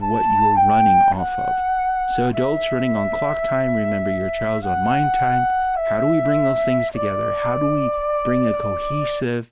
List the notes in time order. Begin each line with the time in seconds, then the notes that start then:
0.00 A5
0.56 G5
1.16 F#5
2.32 E5
4.62 F#5
5.76 E5
6.92 D5